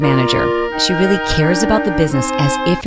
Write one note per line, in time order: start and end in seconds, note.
0.00 0.71 A#3
0.00 0.68 F4
0.00 2.12 A#4
0.00 0.70 D5
0.68 2.80 D#4
0.68 1.41 D#4
0.68 2.12 G5
1.41 2.09 D4
2.09 2.79 C4
2.09 2.81 C5
2.09 2.81 G#5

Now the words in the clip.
manager. She really cares about the business as if